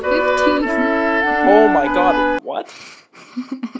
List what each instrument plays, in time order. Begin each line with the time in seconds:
0.00 bassoon B3, clarinet F#4, oboe B4, flute D5
0.60 bassoon C#4, clarinet E4, oboe A4, flute E5
1.21 clarinet D4, bassoon D4, flute F#5
1.81 bassoon B3, oboe B4, flute G#5